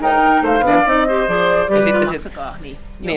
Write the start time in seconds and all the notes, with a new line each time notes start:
0.00 D#4 A#4 G5
0.41 A3 C5 F5
0.60 B3 D4
0.66 D5
0.85 C4 D#4 D#5
1.07 G4 C5
1.27 F3 G#4 D5
1.67 G3 G4 B4
1.90 F4